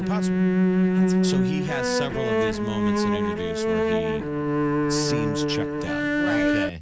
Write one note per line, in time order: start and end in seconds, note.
0.00 1.67 F#3
1.67 2.09 B3
2.12 2.53 A3
2.53 3.36 G#3
3.36 4.19 A3
4.19 5.86 D3
5.86 6.69 D4